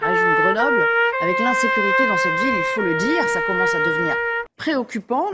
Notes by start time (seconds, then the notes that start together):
0.01 A4
0.58 A#4
1.12 C5
2.78 A#4